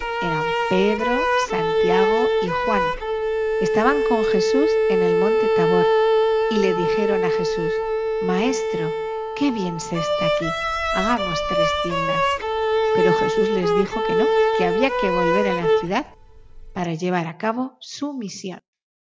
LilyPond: \new Staff \with { instrumentName = "violin" } { \time 4/4 \tempo 4 = 121 ais'2 b'4 a'4~ | a'4 b'4 a'2~ | a'1~ | a'1~ |
a'1 | d''4 e''4. d''4. | cis''4 a'2~ a'8 gis'8 | a'2 b'4. a'8 | }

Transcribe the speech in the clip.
Eran Pedro, Santiago y Juan. Estaban con Jesús en el monte Tabor y le dijeron a Jesús, Maestro, qué bien se está aquí, hagamos tres tiendas. Pero Jesús les dijo que no, que había que volver a la ciudad para llevar a cabo su misión.